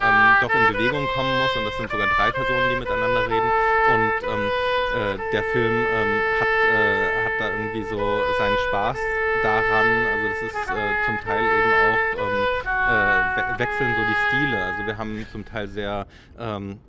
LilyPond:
\new Staff \with { instrumentName = "oboe" } { \time 4/4 \tempo 4 = 128 g'4 a'8 b'8 c''2 | d''4 c''4 b'4 a'4~ | a'4 b'2 a'4~ | a'1~ |
a'4 b'2 a'4~ | a'2~ a'8 gis'16 fis'16 gis'4 | a'2 b'4 fis'4~ | fis'4 gis'2. | }